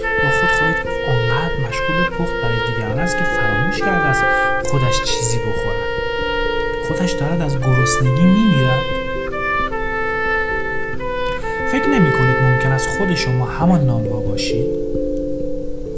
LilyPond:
\new Staff \with { instrumentName = "oboe" } { \time 4/4 \tempo 4 = 142 a'2 ais'2 | c''4 ais'2 gis'4~ | gis'4 g'2 c''4 | ais'1~ |
ais'2 d''4 c''4~ | c''2 d''4 a'4~ | a'2 b'4 a'4~ | a'1 | }